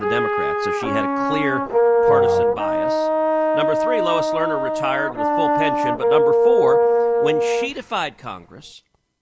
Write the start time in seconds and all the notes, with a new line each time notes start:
0.00 G#4
0.83 C#4
1.71 A#3
2.56 D#4
5.14 D4
5.98 A#3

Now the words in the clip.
the Democrats. So she had a clear partisan wow. bias. Number three, Lois Lerner retired with full pension. But number four, when she defied Congress